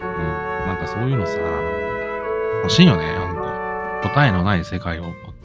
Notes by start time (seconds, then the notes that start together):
0.00 F#3 F#4 A4 C#5
1.10 G#3 E4 B4 E5
2.22 A3 C#5
2.77 A4
3.33 F#3 F#4 D5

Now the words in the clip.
うん。なんかそういうのさ、欲しいよね、ほんと。答えのない世界を